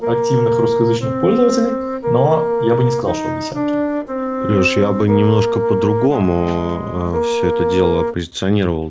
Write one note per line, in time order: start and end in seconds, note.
0.00 0.99 A#3
0.99 2.01 C4
2.02 3.03 A#3
3.05 3.54 D#4
3.54 4.04 D4
4.07 5.07 C4
5.07 6.09 A#3
6.10 7.11 G#3
7.11 8.13 A#3